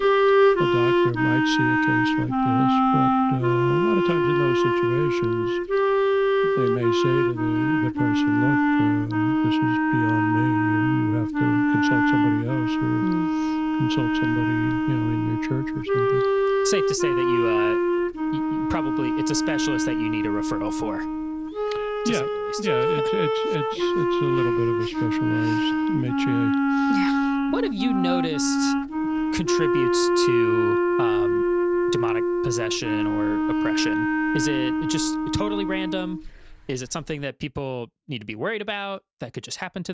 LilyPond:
\new Staff \with { instrumentName = "clarinet" } { \time 4/4 \tempo 4 = 53 g'8 f'8 dis'4 c'4 f'4~ | f'4 g'4 f'8 dis'8 d'4 | dis'2 d'4 dis'4~ | dis'2 g'4 f'4 |
dis'2. gis'4 | a'4 f'4 dis'4 cis'4~ | cis'8 c'8 cis'8 dis'8 f'2~ | f'4 dis'2. | }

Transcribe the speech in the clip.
a doctor might see a case like this, but uh, a lot of times in those situations, they may say to the, the person, look, uh, this is beyond me. You, you have to consult somebody else or mm. consult somebody, you know, in your church or something. Safe to say that you, you, probably, it's a specialist that you need a referral for. yeah, the yeah, it's it's it's yeah. it's a little bit of a specialized métier. Yeah. What have you noticed contributes to um, demonic possession or oppression? Is it just totally random? Is it something that people need to be worried about that could just happen to